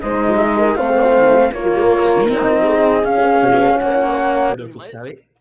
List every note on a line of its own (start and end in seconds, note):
0.00 0.75 G#3
0.00 0.76 D#4
0.00 0.37 C5
0.00 0.76 D#5
0.37 0.56 E5
0.57 0.76 A#4
0.75 1.51 A3
0.75 1.52 C4
0.75 1.52 C5
0.75 1.52 F5
1.51 2.27 A#3
1.51 2.27 F4
1.51 2.63 A#4
1.51 2.28 C#5
2.27 3.03 C4
2.27 3.03 D#4
2.27 3.04 D#5
2.63 3.77 G#4
3.03 3.79 C#4
3.03 4.54 C#4
3.03 3.78 F5
3.78 4.54 A#3
3.78 4.54 C#5
3.78 4.53 F#5